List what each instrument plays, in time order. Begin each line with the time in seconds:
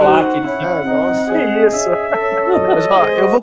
0.00 tuba D#4, trombone F#4, horn C5, trumpet F#5
0.43 tuba C#4, trombone E4, horn C#5
0.84 tuba C4, trombone D#4, horn D#5
1.27 trombone G#4
1.71 tuba C#4, trumpet E5
2.11 trombone A4, horn C#5
2.53 tuba F#3, trumpet D#5
2.97 tuba G#3, trombone G#4, horn C5
3.17 trombone F#4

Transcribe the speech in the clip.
lá, que ele fica. É, nossa. Que isso. Mas, ó, eu vou